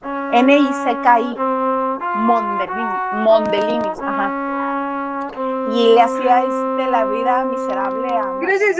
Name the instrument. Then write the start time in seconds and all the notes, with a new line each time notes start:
trombone
0.03 C#4
1.35 C4
2.00 F4
2.67 F#4
3.29 D#4
3.99 C#4
5.33 C4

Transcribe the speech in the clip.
N-I-C-K-I. Mondellini, Mondellini, ajá. Y le hacía este la vida miserable a Gracias.